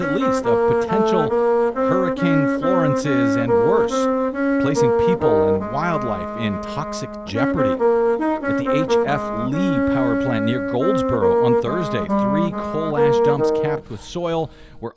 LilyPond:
\new Staff \with { instrumentName = "bassoon" } { \time 4/4 \tempo 4 = 139 cis'8 c'8 ais4 a4 ais4 | c'4 cis'4 c'4 cis'4 | ais4 c'4 cis'4 ais4 | dis4 gis2.~ |
gis4 cis'8 c'8 ais4 dis'8 cis'8 | c'8 ais8 gis4 cis'2~ | cis'4 c'4 ais4 gis4 | g4 gis4 ais4 dis4 | }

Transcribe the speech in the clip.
at least, of potential Hurricane Florence's and worse, placing people and wildlife in toxic jeopardy. At the H.F. Lee power plant near Goldsboro on Thursday, three coal ash dumps capped with soil were